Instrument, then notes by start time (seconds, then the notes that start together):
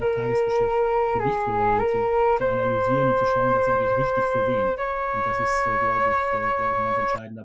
flute
0.00 A#4
1.19 G#4
1.78 A#4
2.39 C5
4.77 C#5